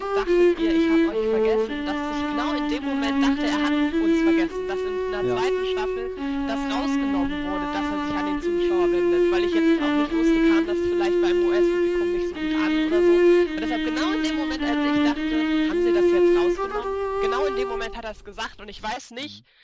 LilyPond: \new Staff \with { instrumentName = "viola" } { \time 4/4 \tempo 4 = 107 g'8 f'8 e'4 a4 d'4~ | d'4 cis'4 d'4 e'4 | fis'2. cis'4~ | cis'4 d'2 f'4~ |
f'4 e'8 d'8 e'4 f'4~ | f'2 dis'4 f'4 | dis'2 d'4 dis'4 | f'4. g'16 gis'16 g'2 | }